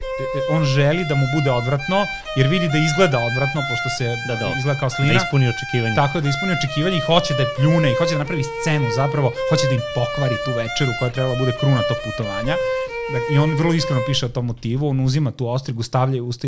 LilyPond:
\new Staff \with { instrumentName = "violin" } { \time 4/4 \tempo 4 = 135 c''2 f''2 | g''4 dis''4 f''4 g''4 | f''4 g''2 f''4 | g''2 f''4 dis''4 |
d''4 c''4. ais'4.~ | ais'4 c''4 d''2 | f''4 dis''4 d''4 dis''8 d''8 | c''4 ais'2 c''4 | }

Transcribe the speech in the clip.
E, e, on želi da mu bude odvratno, jer vidi da izgleda odvratno, pošto se da, da, izgleda kao slina. Da ispuni očekivanje. Tako da ispuni očekivanje i hoće da je pljune i hoće da napravi scenu zapravo, hoće da im pokvari tu večeru koja je trebala da bude kruna tog putovanja. I on vrlo iskreno piše o tom motivu, on uzima tu ostrigu, stavlja je usta